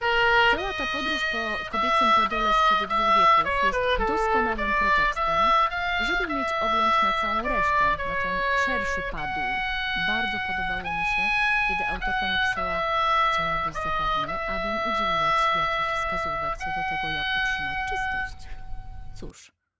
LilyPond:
\new Staff \with { instrumentName = "oboe" } { \time 4/4 \tempo 4 = 105 ais'4 dis''2 e''4 | dis''4 e''4 cis''8 b'8 a'4 | d''4 e''4 f''4 e''4~ | e''4 d''4 cis''2 |
fis''2. gis''4~ | gis''4 fis''4 e''2 | dis''4 e''2.~ | e''4 fis''2. | }